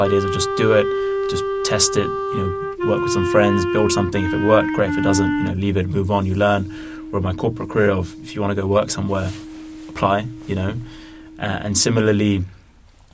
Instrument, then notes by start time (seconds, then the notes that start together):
clarinet
0.03 G4
2.77 F4
4.11 D#4
4.83 D4
5.52 D#4